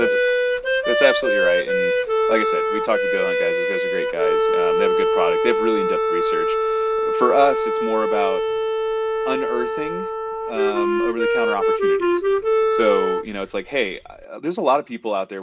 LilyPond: \new Staff \with { instrumentName = "clarinet" } { \time 4/4 \tempo 4 = 145 b'4. c''8 d''4 c''4 | b'4 a'2 b'4~ | b'2 a'2~ | a'1~ |
a'1~ | a'1~ | a'4. g'8 f'4 ais'4 | a'8 g'8 f'8 g'8 a'2 | }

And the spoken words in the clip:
that's that's absolutely right. And like I said, we talked with Go Hunt guys. Those guys are great guys. Um, they have a good product. They have really in-depth research. For us, it's more about unearthing um, over-the-counter opportunities. So you know, it's like, hey, there's a lot of people out there.